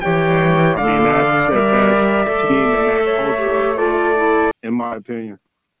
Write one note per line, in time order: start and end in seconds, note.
0.00 0.76 E3
0.00 0.76 G4
0.00 0.75 C#5
0.00 0.75 G5
0.75 1.51 D3
0.75 1.51 A4
0.75 3.00 D5
0.75 1.51 F5
1.51 2.26 G3
1.51 2.26 A#4
1.51 3.77 E5
2.26 4.51 A3
2.26 3.37 A4
3.04 3.78 C#5
3.37 3.75 G4
3.76 4.14 F4
3.76 4.51 A4
3.76 4.51 D5
4.16 4.51 E4